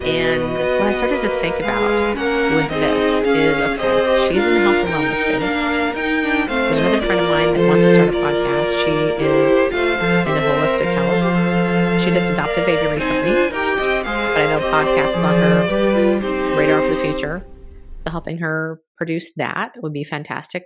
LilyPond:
<<
  \new Staff \with { instrumentName = "violin" } { \time 4/4 \tempo 4 = 111 dis''2. f''4 | fis''4 dis''4 f''4 dis''4 | f''4 g''4 f''4 g''4 | f''8 dis''8 d''4 c''4 d''4~ |
d''4 c''4 f''4 e''4 | f''1 | gis''4 g''4 f''4 dis''8 d''8~ | d''2 c''2 | }
  \new Staff \with { instrumentName = "violin" } { \time 4/4 b'1 | ais'4 gis'2 c''4 | ais'1 | c''4 ais'4 a'4 ais'4~ |
ais'4 g'4 c''2~ | c''2. d''4 | c''4 ais'8 dis''8 c''2~ | c''4 b'4 g'2 | }
  \new Staff \with { instrumentName = "viola" } { \time 4/4 fis'2. gis'4 | cis'4 dis'4 cis'4 gis'8 g'8 | f'4 dis'4 d'4 dis'8 d'8 | c'4 f'2.~ |
f'4 e'4 f'8 a'8 g'16 a'16 ais'8~ | ais'8 a'16 g'16 a'2 ais'4 | dis'8 f'8 g'4 gis'4 g'4 | gis'4 g'8 f'8 dis'2 | }
  \new Staff \with { instrumentName = "cello" } { \time 4/4 b,4 b4 ais4 gis4 | ais4 c'4 cis'4 c'4 | d'4 dis'4 ais4 dis'4 | a4 ais4 f4 ais4~ |
ais2 a8 f8 c'4 | f2. ais4 | c'8 d'8 dis'8 c'8 gis8 ais8 c'4 | f4 g4 c'2 | }
>>